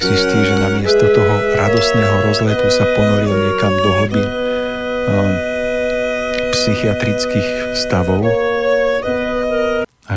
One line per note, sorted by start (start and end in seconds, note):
0.00 0.82 F#3
0.00 0.83 C#4
0.00 0.83 A#4
0.00 0.82 F#5
0.82 1.63 G#3
0.82 1.65 G#4
0.82 1.65 B4
0.82 2.47 E5
1.63 2.46 A#3
1.63 9.85 F#4
1.63 2.45 C#5
2.45 3.27 B4
2.45 3.25 D#5
2.51 3.28 B3
3.25 4.10 F#3
3.25 3.69 A#4
3.25 4.08 C#5
3.69 4.10 C#5
4.10 8.20 B3
4.10 8.21 B4
4.10 8.21 D#5
8.20 9.02 A#3
8.20 9.03 C#5
8.20 9.02 C#5
9.02 9.85 B3
9.02 9.44 B4
9.02 9.84 D#5
9.48 9.85 A#4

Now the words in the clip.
zistí, že namiesto toho radosného rozletu sa ponoril niekam do hlbín um, psychiatrických stavov a